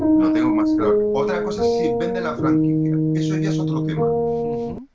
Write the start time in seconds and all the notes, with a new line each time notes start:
0.00 D#4
0.79 G#3
1.58 A#3
2.39 D#3
3.96 A#3